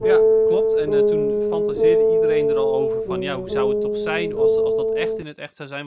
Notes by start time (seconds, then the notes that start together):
0.00 A3
0.86 G#3
1.76 A3
3.06 F#3
3.47 G#3
4.35 A3